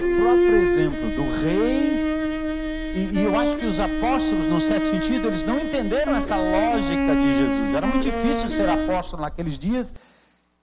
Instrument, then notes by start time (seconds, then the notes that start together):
viola
0.00 F4
0.91 D#4
3.13 D4
3.57 D#4
6.03 C#4
6.28 D#4
6.70 C#4
7.81 C4
8.06 A#3
8.50 D#4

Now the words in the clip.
próprio exemplo do rei e, e, eu acho que os apóstolos, num certo sentido, eles não entenderam essa lógica de Jesus. Era muito difícil ser apóstolo naqueles dias,